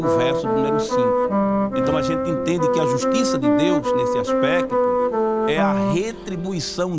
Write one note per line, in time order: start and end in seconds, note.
0.00 0.42 E3
0.42 0.85 A3
0.88 1.29 B3
1.29 1.70 G3
1.70 2.55 C4
2.57 2.99 B3
2.99 3.40 C4
3.40 3.82 D4
3.82 4.24 B3
4.25 4.68 C4
4.69 5.10 B3
5.10 5.53 A3
5.55 5.97 G3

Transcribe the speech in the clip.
o verso de número 5. Então a gente entende que a justiça de Deus, nesse aspecto, é a retribuição